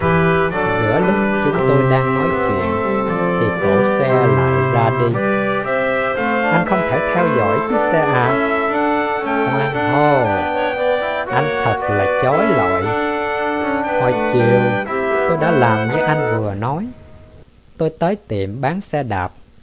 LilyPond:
<<
  \new Staff \with { instrumentName = "trumpet" } { \time 4/4 \tempo 4 = 117 b'4 d''4 b'4 e''4~ | e''2 d''2 | c''2 d''4 e''4 | f''4 e''8 d''8 c''4 d''4 |
e''4 fis''4 g''4 fis''4 | g''2 fis''4 d''4 | e''4 fis''2 g''8 fis''8 | g''4 e''4 fis''2 | }
  \new Staff \with { instrumentName = "clarinet" } { \time 4/4 g'4 a'4. g'4.~ | g'4 a'2 g'4~ | g'2 b'4 c''4~ | c''4 b'4. a'4 gis'8 |
a'1 | b'8 cis''8 d''4 cis''4 b'4 | a'2. b'4~ | b'4 g'4 c''4 b'8 a'8 | }
  \new Staff \with { instrumentName = "trombone" } { \time 4/4 e'4 d'2 c'4~ | c'2. b4 | e'2 g'2 | c'8 d'8 e'2 d'4 |
e'4 d'4 a4 d'4~ | d'4 b8 e'8 fis'2 | e'4 d'2.~ | d'4 e'2 dis'4 | }
  \new Staff \with { instrumentName = "double bass" } { \time 4/4 e4 fis4 g4 c4 | c'8 b8 a8 g8 f4 g4 | c2 g4 c'4 | a4 gis4 a4 b4 |
cis'4 d'4 cis'4 d'4 | b2 ais4 b4 | cis'4 d'4. cis'8 b8 a8 | g4 c'8 b8 a4 b4 | }
>>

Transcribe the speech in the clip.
Giữa lúc chúng tôi đang nói chuyện thì cổ xe lại ra đi. Anh không thể theo dõi chiếc xe à? Hoan hô! Anh thật là chói lọi. Hồi chiều tôi đã làm như anh vừa nói tôi tới tiệm bán xe đạp,